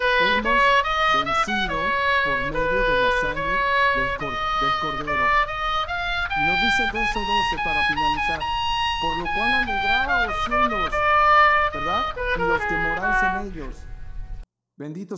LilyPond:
\new Staff \with { instrumentName = "oboe" } { \time 4/4 \tempo 4 = 143 b'4 cis''4 dis''4 e''8 fis''8 | cis''2 b'2 | cis''2 dis''2 | d''4 dis''4 f''4 g''4~ |
g''8 gis''8 ais''4 gis''4 ais''8 gis''8 | ais''2 gis''4 g''4 | f''8 dis''8 d''8 dis''8 d''2 | dis''4 b'8 ais'8 gis'4 fis'4 | }